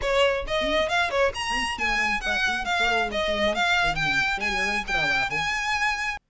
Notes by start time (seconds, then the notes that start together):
0.01 C#5
0.47 D#5
0.88 F5
1.10 C#5
1.34 A#5
1.77 G#5
2.20 F#5
2.65 F5
3.11 D#5
3.54 F5
3.95 G5
4.40 G#5
4.87 G5
5.30 G#5